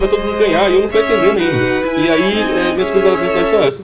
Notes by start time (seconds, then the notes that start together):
0.00 G#3 G#4 C5 D#5
0.89 C#4 C#5 E5
1.37 D#4 F#4 B4 F#5
1.82 E4 G#5
2.07 C#5
2.31 C4 D#4 D#5
2.77 C#4 G#4 C#5 E5
3.23 A4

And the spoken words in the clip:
vai todo mundo ganhar e eu não tô entendendo ainda. E aí, é, minhas considerações finais são essas.